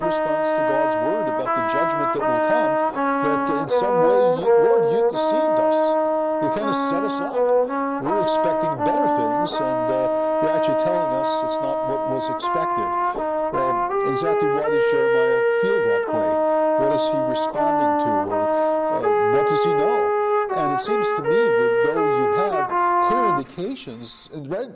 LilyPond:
\new Staff \with { instrumentName = "trombone" } { \time 4/4 \tempo 4 = 82 dis'2 e'4 dis'4 | cis'4 b4 ais4 dis'4~ | dis'4 cis'4 b8 cis'8 dis'4 | d'4 dis'2.~ |
dis'4 f'4 dis'8 f'8 g'8 gis'8 | ais'2 dis'2 | d'4 dis'4 gis'2 | fis'8 gis'8 ais'4 gis'8. fis'16 f'4 | }